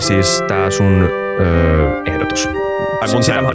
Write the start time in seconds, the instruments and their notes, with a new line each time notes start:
0.00 tuba E3, trombone G4, horn C5, trumpet E5
0.26 tuba F3
0.51 tuba G3, horn B4, trumpet D5
1.51 tuba C4, horn C5, trumpet D#5
1.77 tuba D4, trumpet F5
2.03 tuba D#4, horn A#4, trumpet G5
2.29 horn C5
2.52 tuba G4, horn D5, trumpet A#5
3.05 tuba C4, horn C5, trumpet D#5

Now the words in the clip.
siis tää sun öö, ehdotus. Ai mun sitä, mä,